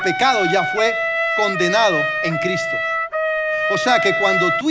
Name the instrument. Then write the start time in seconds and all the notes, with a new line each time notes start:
trumpet
0.00 F#5
0.77 E5
1.53 D#5
2.31 E5
3.12 D#5
3.86 E5